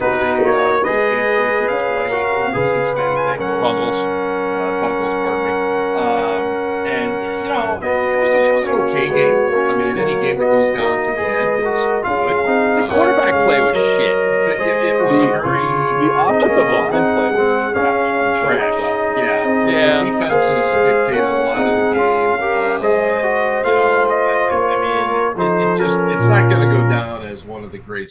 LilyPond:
<<
  \new Staff \with { instrumentName = "trumpet" } { \time 4/4 \tempo 4 = 71 b'8 cis''8 dis''4 f''4. fis''16 gis''16 | fis''1~ | fis''4~ fis''16 dis''4 cis''4.~ cis''16~ | cis''16 dis''2 f''4 fis''8 f''16~ |
f''16 dis''2 cis''4 dis''8. | fis''4 f''4 dis''2 | f''4 fis''4 f''4 dis''4 | f''8 dis''8 cis''4 c''8 ais'4. | }
  \new Staff \with { instrumentName = "horn" } { \time 4/4 fis'4 b'4. ais'8 b'4 | ais'1~ | ais'4~ ais'16 fis'2~ fis'8.~ | fis'4~ fis'16 b'8 ais'8 gis'4 cis''8.~ |
cis''4~ cis''16 c''4 gis'4.~ gis'16~ | gis'1 | c''4 cis''8 gis'4 ais'8 c''4~ | c''4. ais'8 a'4 f'4 | }
  \new Staff \with { instrumentName = "trombone" } { \time 4/4 dis'4 gis'4. fis'8 gis'8 f'8 | cis'1~ | cis'4~ cis'16 b4 cis'8 b8 cis'8 ais16~ | ais16 b8 dis'8 gis'8 fis'8 f'8 dis'8 cis'8.~ |
cis'16 ais'4 gis'8 fis'8 f'4 dis'16 cis'8 | dis'8 c'8 cis'4 dis'2 | gis'4 cis'8 dis'8 f'8 g'8 gis'8 fis'8 | f'2 dis'8 cis'4. | }
  \new Staff \with { instrumentName = "tuba" } { \time 4/4 b8 ais8 gis4 cis'4 cis4 | fis1~ | fis4~ fis16 b4 ais8 gis8 ais8 fis16~ | fis16 b8 ais8 gis4 cis'8 c'8 ais8 gis16~ |
gis16 fis4 gis4 cis4 c'16 ais8 | c'8 gis8 cis'2 c'4 | ais8 gis8 ais8 c'8 cis'4 gis4 | a4 ais4 f4 ais,4 | }
>>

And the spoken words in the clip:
won a uh, close game, twenty-three to twenty, over the Cincinnati Bengals. Bungles. uh, Bungles, pardon me. Um, and you know, it was a, it was an okay game. I mean, any game that goes down to the end is good. The Uh, quarterback play was shit. the- it, it was a very The offensive line play was trash on trash. both sides. Yeah, the, Yeah. The defenses dictated a lot of the game. Uh, you know, I, I- I mean, it, it just it's not going to go down as one of the great